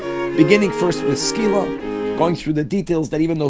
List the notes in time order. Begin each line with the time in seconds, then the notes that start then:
0.00 C#3 F4 A#4 C#5
0.32 G#4 C5
0.58 D#3 A#3 A#4
0.91 C4 G#4
1.19 C#4 G4 A#4
1.79 G#2 C4 D#4 G#4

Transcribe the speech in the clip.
beginning first with Skila, going through the details that even though